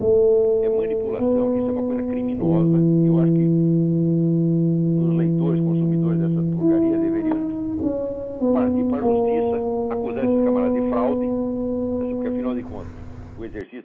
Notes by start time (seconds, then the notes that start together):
0.00 A3
1.18 B3
2.40 E3
6.60 E4
7.18 D#4
7.82 C#4
8.40 B3
9.01 A#3
10.21 B3